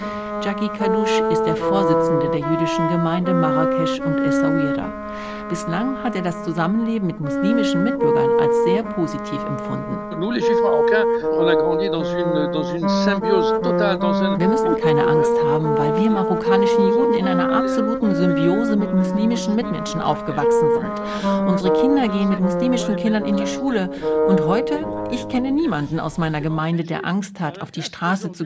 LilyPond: \new Staff \with { instrumentName = "bassoon" } { \time 4/4 \tempo 4 = 75 gis4 a4 e4 e'4 | c'4 cis'4 gis2~ | gis4 cis'4 ais4 gis4~ | gis4 ais4 dis4 f4 |
g8 a8 f8 g8 a8 ais4 a8~ | a8 ais4 c'4 cis'4 fis8~ | fis8 gis4 ais8 gis8 g8 dis8 gis8 | f4 cis4 dis4 gis,4 | }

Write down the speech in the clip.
Jackie Kadouche ist der Vorsitzende der jüdischen Gemeinde Marrakesch und Essaouira. Bislang hat er das Zusammenleben mit muslimischen Mitbürgern als sehr positiv empfunden. Wir müssen keine Angst haben, weil wir marokkanischen Juden in einer absoluten Symbiose mit muslimischen Mitmenschen aufgewachsen sind. Unsere Kinder gehen mit muslimischen Kindern in die Schule. und heute, ich kenne niemanden aus meiner Gemeinde, der Angst hat, auf die Straße zu